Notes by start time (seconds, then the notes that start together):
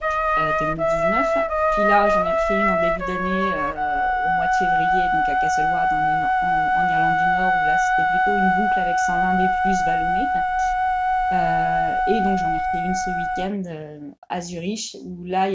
0.00 D#5
0.77 E5
1.48 D#5
2.23 E5
2.99 C#5
3.74 F#5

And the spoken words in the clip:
2019. Puis là, j'en ai refait une en début d'année, euh, au mois de février, donc à Castleward en, Irlande du Nord, où là, c'était plutôt une boucle avec 120 des plus. Euh, et donc, j'en ai refait une ce week-end euh, à Zurich, où là, il